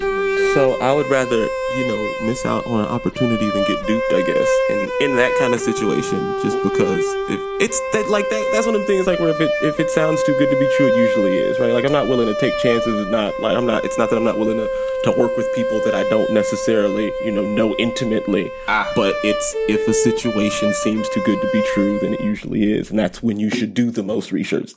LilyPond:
\new Staff \with { instrumentName = "violin" } { \time 4/4 \tempo 4 = 86 g'4 c''2.~ | c''8 d''4 c''4. b'4 | g'2. c''4~ | c''4 d''4 c''2~ |
c''4 d''2 c''4~ | c''1~ | c''2. d''4 | a'4 d''4 c''2 | }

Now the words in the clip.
Then, so I would rather, you know, miss out on an opportunity than get duped, I guess. And in that kind of situation, just well, because if it's that, like that, that's one of the things like where if it, if it sounds too good to be true, it usually is, right? Like I'm not willing to take chances and not like, I'm not, it's not that I'm not willing to, to work with people that I don't necessarily, you know, know intimately. Ah. But it's, if a situation seems too good to be true, then it usually is. And that's when you should do the most research.